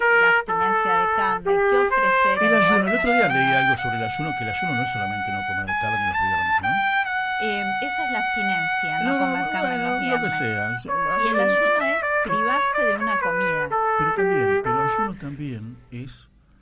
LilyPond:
\new Staff \with { instrumentName = "trumpet" } { \time 4/4 \tempo 4 = 127 ais'4 a'2 g'4 | c''4 d''4 e''8 f''8 g''4 | fis''1 | gis''4 a''4 g''4 fis''4~ |
fis''1~ | fis''2. cis''4 | d''4 e''8 d''8 cis''4 d''8 cis''8 | b'4 a'4 g'4 a'4 | }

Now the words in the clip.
la abstinencia de carne, qué ofrecer. El ayuno, el otro día ayuno. leí algo sobre el ayuno, que el ayuno no es solamente no comer carne los viernes, ¿no? Eh, eso es la abstinencia, no, comer carne bueno, los Lo viernes. que sea. Yo- Y el ayuno es privarse de una comida. Pero también, pero ayuno también es